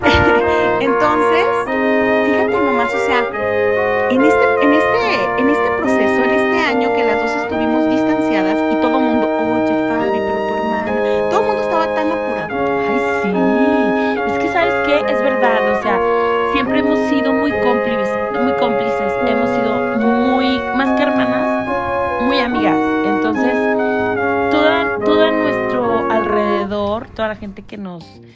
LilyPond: <<
  \new Staff \with { instrumentName = "trumpet" } { \time 4/4 \tempo 4 = 72 ais'8 c''8 cis''4 dis''4 f''4 | dis''4 f''8 dis''8 d''4 dis''4 | f''4 g''2. | ais''4 gis''2 f''4 |
gis''4 f''4 dis''4 cis''4 | dis''2 f''2 | fis''4 gis''2 fis''4 | gis''8 fis''8 f''4 dis''4 cis''4 | }
  \new Staff \with { instrumentName = "horn" } { \time 4/4 f'4 ais'4 gis'4. ais'8 | c''2 ais'4 g'4 | ais'1~ | ais'4 c''2 gis'4~ |
gis'4. cis''8 c''4 ais'4 | gis'8 ais'8 c''4 cis''2~ | cis''4 dis''4 cis''8 b'8 ais'4 | gis'2~ gis'8 fis'8 f'4 | }
  \new Staff \with { instrumentName = "trombone" } { \time 4/4 d'8 dis'8 f'4 dis'4 f'8 g'8 | gis'8 fis'8 f'2 dis'4 | d'4 dis'2.~ | dis'2. cis'4 |
dis'4 cis'8 gis'4 fis'8 f'4 | dis'4 gis'2. | fis'2 f'4 fis'4 | dis'4 cis'4 c'4 cis'8 f'8 | }
  \new Staff \with { instrumentName = "tuba" } { \time 4/4 ais2 c'4 cis'4 | gis4 a4 ais4 c'4 | ais4 dis'2. | g4 gis2 cis'4 |
c'4 cis'4 gis4 ais4 | c'4 gis4 cis'4 b4 | ais4 c'4 cis'4 dis'4 | c'4 cis'4 gis4 ais8 gis8 | }
>>